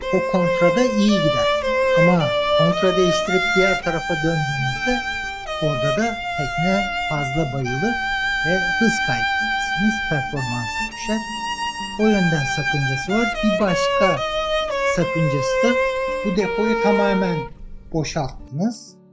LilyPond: \new Staff \with { instrumentName = "violin" } { \time 4/4 \tempo 4 = 110 c''2 d''4 c''4 | d''4 dis''4 f''4 g''4~ | g''2 dis''4 f''4~ | f''2 g''2~ |
g''2. a''4 | ais''2 g''2 | f''8 dis''8 cis''4 dis''4 cis''8 c''8~ | c''2 ais'2 | }